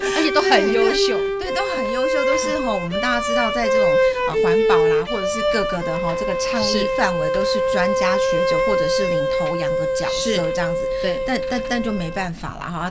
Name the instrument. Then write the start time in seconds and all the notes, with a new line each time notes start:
violin
0.00 G4
1.45 C5
2.91 D5
3.62 C5
4.13 B4
4.32 A4
5.06 D5
5.79 C5